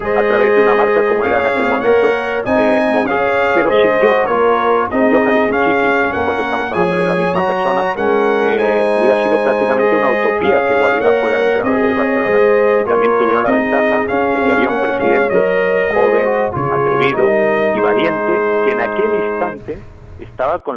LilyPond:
<<
  \new Staff \with { instrumentName = "trumpet" } { \time 4/4 \tempo 4 = 98 dis''2 f''4 fis''4 | gis''4 f''4 dis''4 cis''4 | dis''4 f''4 fis''4 gis''4 | ais''4 fis''4 gis''2 |
dis''4 f''4 fis''4 dis''4~ | dis''4 cis''4 dis''4 f''4 | fis''8 f''8 dis''2 cis''4 | dis''4 c''2. | }
  \new Staff \with { instrumentName = "horn" } { \time 4/4 c''2 cis''2 | dis''4 cis''4 c''4 ais'4 | gis'2 ais'4 cis''4~ | cis''4 ais'4 c''2~ |
c''4 cis''2 gis'8 cis''8 | c''4 ais'4 gis'2 | cis''2 c''4 gis'4 | ais'4 gis'2. | }
  \new Staff \with { instrumentName = "trombone" } { \time 4/4 gis'2. ais'4 | dis'4 gis'4. fis'8 f'4 | dis'4 cis'2 gis'4 | fis'4 cis'4 dis'2 |
gis'2 ais'4 gis'4~ | gis'4 f'4 dis'4 cis'4~ | cis'4 ais'4 gis'8 fis'8 f'4 | dis'1 | }
  \new Staff \with { instrumentName = "tuba" } { \time 4/4 gis2 cis'8 c'8 ais4 | c'4 cis'4 gis4 ais4 | c'4 cis'4 ais4 f4 | fis4 gis2.~ |
gis4 cis'4 ais4 c'4 | gis4 ais4 c'4 cis'8 c'8 | ais8 gis8 fis4 gis4 cis4 | g4 gis2. | }
>>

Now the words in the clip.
a través de una marca como era en aquel momento eh, Mourinho. Pero sin Johan, y sin Johan y sin Chiqui, que en el fondo estamos hablando de la misma persona, eh, hubiera sido prácticamente una utopía que Guardiola fuera el entrenador del Barcelona. Y también tuvieron la ventaja de que había un presidente joven, atrevido y valiente, que en aquel instante estaba con